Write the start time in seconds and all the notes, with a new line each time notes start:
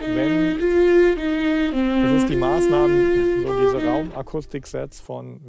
0.00 D#4
0.59 F4
1.16 D#4
1.72 C4
2.30 F4
3.47 G4
3.76 D#4